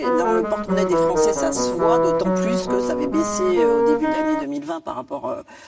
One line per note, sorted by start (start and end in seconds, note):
0.02 0.23 B3
0.23 0.42 A3
0.42 0.64 G#3
0.67 0.90 F#3
0.90 1.12 E3
1.13 1.34 D#3
1.34 1.54 C#3
1.54 1.76 B2
1.77 2.21 E3
2.23 2.64 F#3
2.64 3.09 B2
3.11 3.54 G#3
3.54 3.99 A#3
4.01 4.44 D#4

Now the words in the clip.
dans le porte-monnaie des Français, ça se voit, d'autant plus que ça avait baissé euh, au début de l'année 2020 par rapport